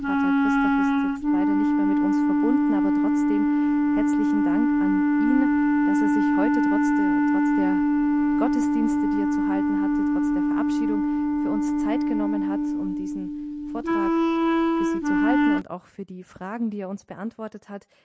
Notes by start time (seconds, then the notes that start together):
0.00 C#4
1.19 D4
13.84 E4
15.01 D4